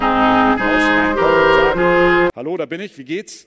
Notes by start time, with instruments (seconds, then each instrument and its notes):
0.00 bassoon G#2, clarinet C4, oboe D#4, flute G#4
0.56 bassoon G#3, clarinet D#4, oboe G#4, flute C5
1.14 bassoon E3, clarinet G4, oboe A#4
1.73 bassoon F3, clarinet F4, oboe G#4